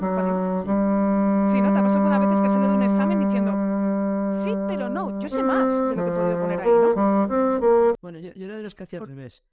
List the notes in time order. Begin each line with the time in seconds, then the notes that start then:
0.00 F#3
0.65 G3
5.30 C4
5.95 F3
6.63 A#3
6.94 G3
7.28 C4
7.60 A#3